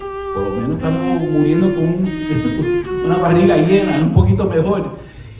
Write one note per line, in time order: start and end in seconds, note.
0.00 0.78 G4
0.80 1.19 C4
1.19 2.00 F4
2.05 2.62 D#4
2.62 2.82 F4
2.85 3.25 F#4
3.25 3.65 F4
3.67 4.05 D#4